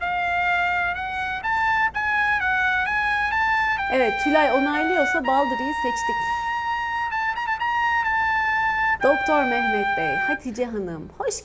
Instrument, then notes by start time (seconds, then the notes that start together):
trumpet
0.00 F5
0.94 F#5
1.43 A5
1.93 G#5
2.40 F#5
2.85 G#5
3.31 A5
3.78 G5
4.73 F#5
5.24 A#5
7.11 A5
7.35 A#5
7.46 A5
7.59 A#5
8.04 A5
9.00 G5